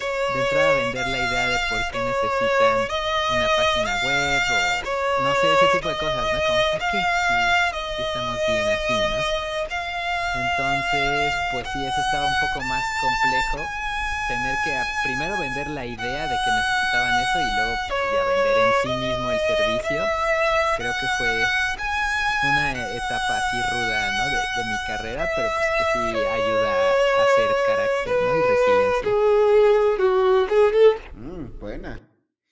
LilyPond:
\new Staff \with { instrumentName = "violin" } { \time 4/4 \tempo 4 = 62 cis''4 f''4 cis''4 dis''4 | f''4 cis''4 dis''4 f''4 | dis''2 f''2 | fis''4 a''4 gis''2~ |
gis''8 fis''2 cis''4 dis''8~ | dis''8 e''4 fis''4 gis''4 fis''8~ | fis''2 e''4 cis''4~ | cis''4 b'4 gis'4 fis'8 gis'16 a'16 | }